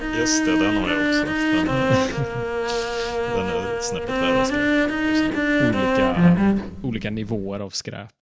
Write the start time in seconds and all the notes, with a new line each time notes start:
0.00 D#4
0.85 D4
1.26 D#4
1.66 C4
2.11 A#3
4.08 C4
4.49 D4
4.89 D#4
5.34 D4
5.73 C4
6.15 F3
6.37 G3